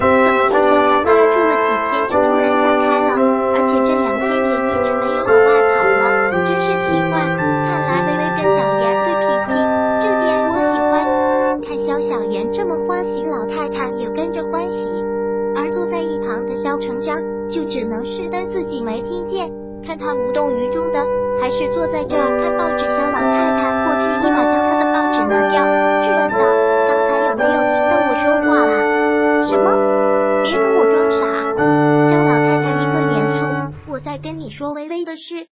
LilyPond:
<<
  \new Staff \with { instrumentName = "trumpet" } { \time 4/4 \tempo 4 = 57 e''8 d''8 c''4 d''4 e''4~ | e''4 f''4 g''4 a''4 | ais''4 a''2 g''4~ | g''1~ |
g''1~ | g''2 a''2 | g''4 a''4 g''4 fis''4 | e''2 fis''2 | }
  \new Staff \with { instrumentName = "horn" } { \time 4/4 g'4 a'4 g'2 | c''1 | d''4 dis''4 d''8 c''8 ais'4~ | ais'1~ |
ais'2. b'4~ | b'4 d''4 e''4 d''4~ | d''4 cis''4 d''4 a'4 | b'4 a'2. | }
  \new Staff \with { instrumentName = "trombone" } { \time 4/4 c'8 d'8 e'4 d'4 c'4 | g'4 a'4 g'2~ | g'2 fis'4 d'4~ | d'1~ |
d'1~ | d'4 g'2 fis'4 | d'4 e'4 d'2~ | d'4 cis'4 d'4 cis'4 | }
  \new Staff \with { instrumentName = "tuba" } { \time 4/4 c'8 b8 a4 b4 c'4~ | c'8 b8 a8 g8 f8 e8 d8 f8 | g4 c'4 d'4 g4~ | g1~ |
g1~ | g4 b4 c'4 d'4 | g4 a4 b8 cis'8 d'4 | g4 a4 d2 | }
>>